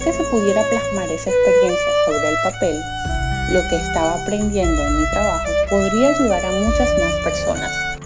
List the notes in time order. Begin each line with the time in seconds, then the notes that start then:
0.00 C#5
1.27 B4
1.68 D5
2.10 E5
2.53 F#5
4.61 E5
5.45 D5
5.67 E5
6.29 D5
7.54 F#5